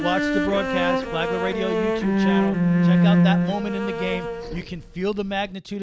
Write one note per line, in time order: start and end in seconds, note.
0.00 0.50 D4
0.55 1.03 C4
1.03 1.51 A#3
1.51 2.01 A3
2.02 2.52 G3
2.53 3.50 F3
3.50 4.50 A#3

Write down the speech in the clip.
watch the broadcast, Flagler Radio YouTube channel. Check out that moment in the game. You can feel the magnitude